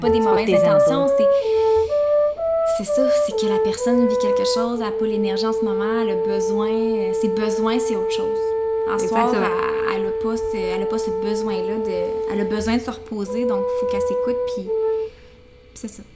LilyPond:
\new Staff \with { instrumentName = "horn" } { \time 4/4 \tempo 4 = 127 a'4 d''4 cis''4 a'4 | d''4 e''4 d''4 a'4 | b'2 a'2~ | a'1~ |
a'1~ | a'1~ | a'1 | b'2. a'4 | }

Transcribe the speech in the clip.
pas des C'est pas que mauvaises intentions. C'est. C'est ça, c'est que la personne vit quelque chose, elle n'a pas l'énergie en ce moment, elle a besoin. euh, Ses besoins, c'est autre chose. En Exactement. elle, elle a pas ce, elle a pas ce besoin-là de. Elle a besoin de se reposer, donc il faut qu'elle s'écoute, puis c'est ça.